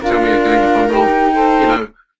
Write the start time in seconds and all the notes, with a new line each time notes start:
0.00 D4 F4 A#4 F5
0.88 D#4 G4 G5
1.32 A4 C5